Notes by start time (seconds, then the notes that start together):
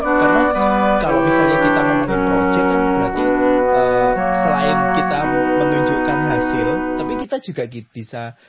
0.00 B3 D4 F#4 D5
0.51 G3 B3 B4
1.02 E3 C#5
1.08 E4 G4
1.56 D4
2.06 F#3 C#4 F#4 A#4
3.11 B2 D4 B4
3.63 B3
4.15 F#3 A#3 C#5
5.16 B2 D#4
5.22 B4